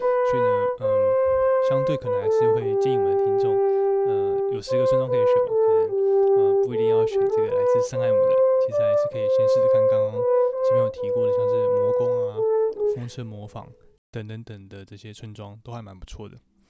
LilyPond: \new Staff \with { instrumentName = "horn" } { \time 4/4 \tempo 4 = 148 b'2 c''2~ | c''4 b'8 a'4 g'4.~ | g'2.~ g'8 c''8~ | c''8 b'4 a'4 g'4.~ |
g'8 a'4 g'8 a'8 b'4 c''8~ | c''4. d''4 c''4.~ | c''4 b'4 c''4 b'4~ | b'2~ b'8 a'4 gis'8 | }